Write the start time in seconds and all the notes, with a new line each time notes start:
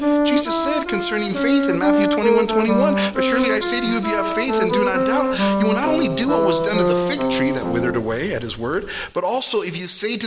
0.00 D4
0.44 E4
0.85 F4
1.33 C#4
1.80 D4
2.21 A#3
2.47 A3
2.66 G3
3.14 C4
3.59 F4
4.02 E4
4.47 A3
4.68 B3
4.92 C4
5.37 G3
5.81 C3
6.26 E3
6.71 F3
7.15 C3
7.60 F2